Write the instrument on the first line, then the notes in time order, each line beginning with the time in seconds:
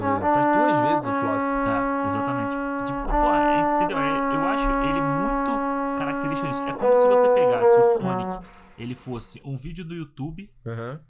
trombone
0.00 C#4
0.21 D4
1.02 C#4
3.11 D4
3.91 C#4
6.81 B3
7.58 A#3
8.00 F#3